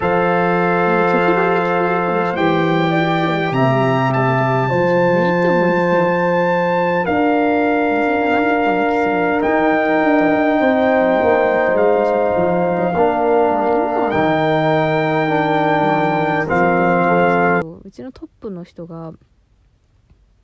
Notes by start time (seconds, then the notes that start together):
0.00 F3 A4 C5 F5
2.35 E3 G4 G5
2.90 D5
3.52 C3 E5 A#5
4.13 A5
4.69 F3 F4 C5
7.04 D4 A#4 F5
9.40 D#4 G5
10.02 D4
10.60 C4 C5
11.21 A#3
11.72 G#3 F5
12.36 F3
12.93 A#3 D4 A#4
14.10 D#3 D#4 G5
15.28 D4
16.47 F3 C4 F5
17.07 A4